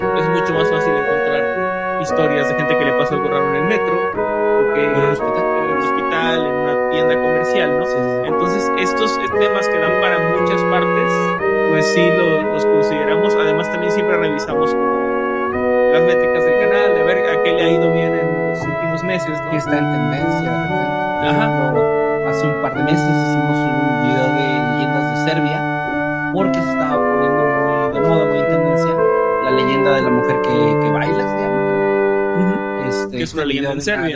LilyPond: <<
  \new Staff \with { instrumentName = "trumpet" } { \time 4/4 \tempo 4 = 58 cis''2 dis''4 cis''4 | b'4 cis''4 dis''2 | cis''4 dis''4 cis''4 dis''4 | b'2 cis''4 dis''4~ |
dis''4 e''2 fis''4~ | fis''4 e''4 fis''2~ | fis''4. e''8 d''4 e''4 | c''2 b'2 | }
  \new Staff \with { instrumentName = "horn" } { \time 4/4 ais'8 b'8 cis''4. b'8 ais'4 | gis'4 fis'2.~ | fis'4 b'2 ais'4 | gis'2 fis'2 |
gis'2 a'2~ | a'1~ | a'2 gis'8 a'8 b'4~ | b'8 a'16 g'16 a'4 g'2 | }
  \new Staff \with { instrumentName = "trombone" } { \time 4/4 fis'1 | dis'8 e'8 dis'8 cis'8 b2 | cis'4 gis'2 dis'4~ | dis'2 cis'4 b4~ |
b2 e'4. d'16 e'16 | d'4. cis'8 d'2~ | d'4. e'8 f'4 e'4~ | e'4 d'2. | }
  \new Staff \with { instrumentName = "tuba" } { \time 4/4 fis8 gis8 ais8 fis8 b4 fis4 | gis4 ais4 b2 | ais4 gis8 fis8 f4 g4 | gis2 ais4 b4 |
gis4 e4 cis4 d8 e8 | fis8 d8 a4 d2~ | d4 d'8 c'8 b8 a8 gis8 e8 | a8 g8 fis8 d8 g2 | }
>>